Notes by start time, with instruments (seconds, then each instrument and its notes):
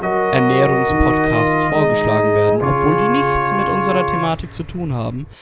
0.00 tuba F#3, trombone F#4, horn A#4, trumpet D#5
0.89 tuba D#3
1.31 trombone F4
1.73 tuba G#3, trombone D#4, horn G#4
2.60 tuba C#3, trombone F4, trumpet C#5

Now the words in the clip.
Ernährungspodcasts vorgeschlagen werden, obwohl die nichts mit unserer Thematik zu tun haben.